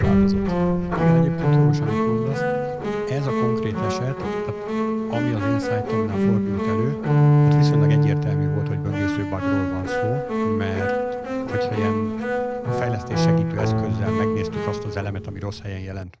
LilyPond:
\new Staff \with { instrumentName = "double bass" } { \time 4/4 \tempo 4 = 128 g4 f4 e4 d4 | a4 b4 gis4 a4 | fis4 gis4 a4 d'8 cis'8 | b8 a8 g4 a4 d4~ |
d2. d'4 | cis'4 b4 a4 b4 | c'8 b8 a4 b4 b,4 | e4 a,4 a4 gis4 | }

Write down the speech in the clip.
változott. Igen, egyébként jogos, amit mondasz. Ez a konkrét eset, tehát ami az én szájtomnál fordult elő, ott viszonylag egyértelmű volt, hogy böngésző bugról van szó, mert hogyha ilyen fejlesztés segítő eszközzel megnéztük azt az elemet, ami rossz helyen jelent